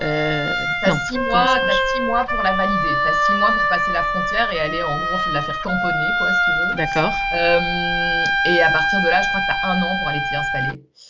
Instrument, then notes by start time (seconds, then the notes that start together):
oboe
0.00 F5
1.14 C5
2.27 D5
4.53 D#5
5.67 F5
6.76 G5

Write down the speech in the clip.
Euh, tu as six mois, as six mois pour la valider. Tu as six mois pour passer la frontière et aller en gros la faire tamponner, quoi, si tu veux. D'accord. Euh, et à partir de là, je crois que tu as un an pour aller t'y installer.